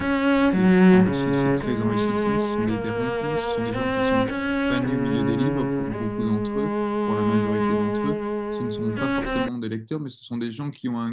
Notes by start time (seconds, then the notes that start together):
0.00 C#4
0.52 F#3
1.07 C#3
1.62 G#3
2.68 A#3
3.74 C4
4.29 C#4
4.85 C#3
5.91 G#3
8.97 C#4
9.24 C4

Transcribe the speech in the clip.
c'est enrichi, c'est très enrichissant. Ce sont des, des, rencontres, ce sont des gens qui sont pas nés au milieu des livres pour beaucoup d'entre eux, pour la majorité d'entre eux. Ce ne sont pas forcément des lecteurs, mais ce sont des gens qui ont un